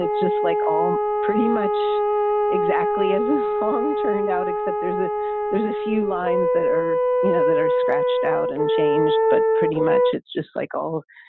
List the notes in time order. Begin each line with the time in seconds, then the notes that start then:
0.00 G#4
6.22 B4
8.56 A4
9.75 B4